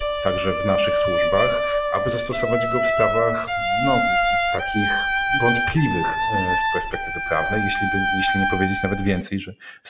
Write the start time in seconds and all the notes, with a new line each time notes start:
0.00 D5
2.32 E5
3.46 F5
4.58 G5
5.76 A5
6.92 G5